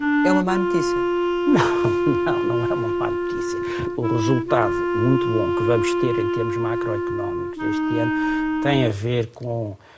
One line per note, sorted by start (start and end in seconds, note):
0.00 0.44 D4
0.44 4.00 F4
4.00 4.45 E4
4.45 7.56 F4
7.56 8.89 D#4